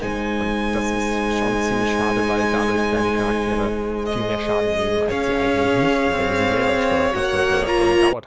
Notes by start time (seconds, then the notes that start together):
0.00 G#3 D#4 C5 G#5
4.05 D#5
4.11 G#4
5.08 C#4 C#5 F5
6.11 C4
7.10 A#3 F#4 F#5
7.66 F4 A#5